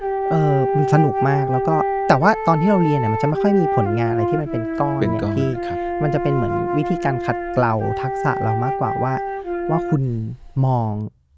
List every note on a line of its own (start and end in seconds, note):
0.00 2.21 G4
2.21 3.32 A4
3.32 3.85 G4
3.85 4.40 F4
4.44 5.53 E4
5.53 7.75 F4
7.79 9.42 G4
9.42 9.98 F4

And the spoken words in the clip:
เออมันสนุกมากแล้วก็แต่ว่าตอนที่เราเรียนเนี่ยมันจะไม่ค่อยมีผลงานอะไรที่มันเป็นก้อนเป็นเนี่ยก้อนที่ครับมันจะเป็นเหมือนวิธีการขัดเกลาทักษะเรามากกว่าว่าว่าคุณมอง